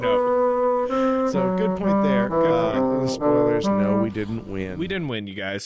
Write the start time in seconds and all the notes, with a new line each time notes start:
0.00 B3
0.88 C4
1.33 F#3
1.82 G3
2.28 E3
2.70 C3
3.19 D3
3.62 G3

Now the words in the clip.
No. So good point there. Good point. uh, spoilers. No, we didn't win. We didn't win, you guys.